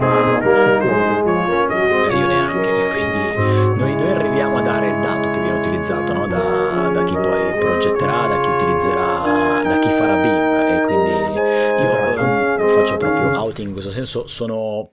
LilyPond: <<
  \new Staff \with { instrumentName = "trumpet" } { \time 4/4 \tempo 4 = 143 gis'4 ais'4 c''4 cis''4 | dis''4 cis''4 dis''2~ | dis''8 cis''2.~ cis''8~ | cis''1~ |
cis''4 dis''2 cis''4~ | cis''2 gis''4 g''4~ | g''2 ais''4 gis''4~ | gis''4 f''4 dis''4 f''4 | }
  \new Staff \with { instrumentName = "horn" } { \time 4/4 dis'2. f'4 | fis'4 f'4 ais'4 gis'4 | fis'4 e'2.~ | e'2 f'4 fis'4 |
gis'4 ais'4 gis'2~ | gis'2 ais'2~ | ais'2. c''4~ | c''4 gis'2. | }
  \new Staff \with { instrumentName = "trombone" } { \time 4/4 c'4 ais4 gis4. cis'8~ | cis'8 c'8 cis'2. | c'4 gis2.~ | gis2. ais4 |
cis'2 c'4 f'4~ | f'2. dis'4~ | dis'1~ | dis'4 cis'4 c'4 cis'4 | }
  \new Staff \with { instrumentName = "tuba" } { \time 4/4 gis4 g4 fis8 gis8 f8 ais8 | fis8 gis8 cis4 fis4 gis4 | gis,4 cis2.~ | cis2. fis4 |
f4 fis4 gis4 cis4~ | cis4 cis'4 d'4 dis'4~ | dis'2 g4 gis4~ | gis4 cis'4 gis4 dis8 cis8 | }
>>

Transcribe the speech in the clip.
mano sul fuoco eh, io neanche, quindi noi, noi, arriviamo a dare il dato che viene utilizzato no? da, da, chi poi progetterà, da chi utilizzerà, da chi farà BIM e quindi io esatto. um, faccio proprio outing in questo senso, sono